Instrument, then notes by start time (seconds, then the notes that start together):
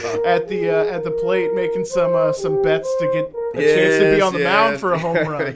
horn
0.00 A#4
0.45 G#4
0.94 A#4
1.89 C5
2.37 G4
2.81 C5
3.33 A#4
3.53 G#4
3.78 G4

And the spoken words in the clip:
at the uh, at the plate, making some uh, some bets to get a chance to be on the mound for a home run.